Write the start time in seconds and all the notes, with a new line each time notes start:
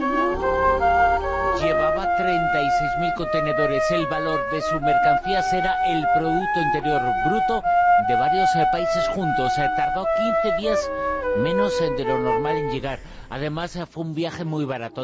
0.00 C#5
0.41 C5
0.79 F5
1.21 C#5
1.59 D#5
2.01 F5
3.19 D#5
3.99 C#5
4.59 D#5
4.81 F5
5.21 F#5
6.01 F5
6.22 F#5
6.39 G#5
6.80 F#5
7.62 F5
8.01 F#5
8.76 E5
9.19 F#5
10.01 E5
10.62 D5
10.81 C#5
11.21 B4
12.02 A4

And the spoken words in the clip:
Llevaba 36.000 contenedores. El valor de su mercancía era el Producto Interior Bruto de varios eh, países juntos. Eh, tardó 15 días menos eh, de lo normal en llegar. Además, fue un viaje muy barato.